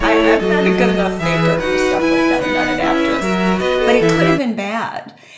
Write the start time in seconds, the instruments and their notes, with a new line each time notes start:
0.00 cello A3, viola E4, violin A4 C#5
0.39 cello F#3, viola F#4, violin D#5
1.18 cello E3, viola G#4, violin B4 E5
1.59 cello D#4, viola F#4, violin F#5
1.98 viola E4, cello E4, violin G#5
2.39 cello B3, viola D#4, violin F#5
2.80 cello C#4, viola E4, violin E5
3.20 cello F#3, viola F#4, violin A#4
3.58 cello B3, violin B4 D#5
3.79 violin A4
4.00 cello E3, viola E4, violin E5
4.19 violin G4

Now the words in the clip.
I, I'm not a good enough faker for stuff like that. I'm not an actress. But it could have been bad.